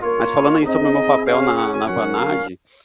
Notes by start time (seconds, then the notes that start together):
0.00 A#3 F4 A#4 C#5
0.62 C4 D#4 G#4 D#5
1.25 C#4 F5
1.57 F#5
1.73 G#5
1.86 F#3 A#4 F#5
2.18 F5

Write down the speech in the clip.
Mas falando aí sobre o meu papel na, na Vanad,